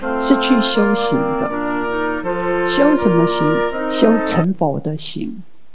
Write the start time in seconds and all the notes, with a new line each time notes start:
0.00 A3 C4 F4 C5
0.73 A#3 D5
1.10 C4
1.47 A#2 D4 A#4
1.88 D#4
2.22 F3 F4 A4 C5
2.96 A#3 A#4 D5
3.70 C4 D#4 D#5
4.08 A4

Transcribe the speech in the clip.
是去修行的，修什么行？修成佛的行。